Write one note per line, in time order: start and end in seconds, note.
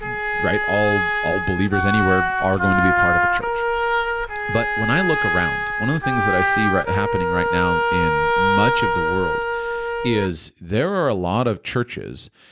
0.00 1.70 G#4
1.70 2.56 F#4
2.58 3.41 F4
3.41 4.27 A#4
4.29 6.00 G#4
6.01 6.85 G4
6.85 10.28 A#4